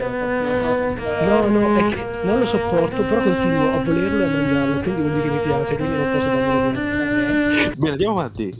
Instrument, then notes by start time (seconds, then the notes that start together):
cello
0.00 B3
0.98 A#3
1.43 G#3
1.94 A#3
2.91 C4
3.86 C#4
4.85 A#3
5.79 C4
6.74 D4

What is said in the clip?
Era por- no, No, no, è che non lo sopporto, però continuo a volerlo e a mangiarlo, quindi vuol dire che mi piace, quindi non posso dar meno di 8. Ok. Bene, andiamo avanti.